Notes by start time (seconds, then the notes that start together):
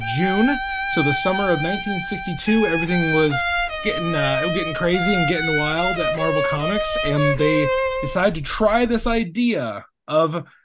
0.00 G5
2.45 G#5
2.88 G5
3.30 F5
3.69 D#5
4.92 F5
5.32 F#5
5.77 F5
5.96 D#5
6.18 C#5
6.59 D#5
7.15 C#5
7.38 C5